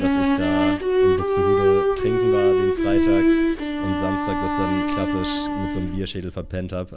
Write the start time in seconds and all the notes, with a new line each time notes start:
0.00 C#4
0.39 D4
0.80 F#4
1.18 G4
1.97 F#4
2.77 E4
3.59 D4